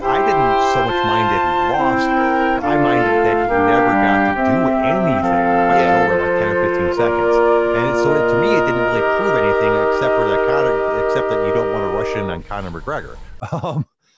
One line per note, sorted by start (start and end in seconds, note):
0.00 0.87 E4
0.00 0.88 G4
0.00 2.17 C5
0.00 0.87 G5
0.87 1.74 F4
0.87 1.75 F4
0.87 1.72 A5
1.72 2.61 C4
1.72 2.62 E4
1.72 2.59 G5
2.17 2.61 A#4
2.60 3.05 D4
2.60 3.50 F4
2.60 3.49 A4
2.60 4.34 F5
3.05 3.47 A3
3.47 3.90 A#3
3.47 4.37 D4
3.47 5.22 G4
3.91 4.34 G3
4.34 4.78 C4
4.34 6.09 C4
4.34 5.22 E5
4.79 5.21 C3
5.21 6.95 F3
5.21 6.96 A4
5.21 6.09 F5
6.09 8.92 F4
6.09 6.96 C5
6.96 7.82 A#3
6.96 12.39 A#4
6.96 8.04 D5
7.82 8.91 A#2
8.04 12.38 D#5
8.91 12.39 D#3
8.91 12.40 G4